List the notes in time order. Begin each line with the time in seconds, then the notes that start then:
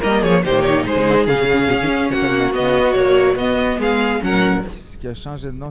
0.00 G3 A#3 A#4 D#5
0.21 F3 G#4 C#5
0.44 D#3 D#4 G4 C5
0.62 C#5
0.85 G#3 G#4 C5
1.26 C#3 C#4 F5
1.70 C#4
2.10 A#3 F#4 F#5
2.53 B3 D#5
2.93 F#3 A#3 C#5
3.34 B3 D#5
3.78 G#3 G#4 F5
4.20 F#3 C#4 A#4 F#5